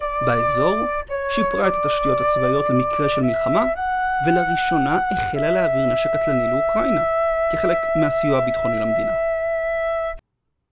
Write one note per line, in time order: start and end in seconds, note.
0.00 1.04 D5
1.08 1.61 C#5
1.61 3.21 D5
3.21 3.75 E5
3.75 5.34 F#5
5.34 10.16 E5